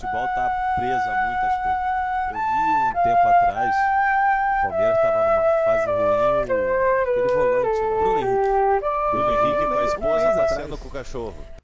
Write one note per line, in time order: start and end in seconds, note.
0.00 2.33 F#5
2.33 2.92 A5
2.93 3.52 F5
3.53 4.70 G5
4.70 5.86 E5
5.86 6.45 D5
6.48 7.05 C5
7.05 7.63 B4
7.63 8.21 A4
8.21 8.80 G4
8.81 9.98 D5
10.00 10.59 E5